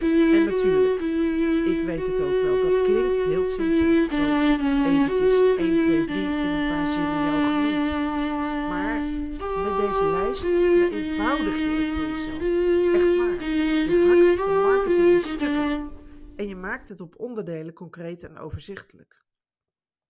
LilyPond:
\new Staff \with { instrumentName = "viola" } { \time 4/4 \tempo 4 = 121 e'4 fis'4 e'2 | fis'2.~ fis'16 e'8.~ | e'16 d'4 cis'4 fis'4 e'8.~ | e'16 d'2.~ d'8.~ |
d'2. g'4~ | g'4 f'4 dis'2~ | dis'4 f'2 dis'4 | f'4 g'4 f'8. dis'16 d'4 | }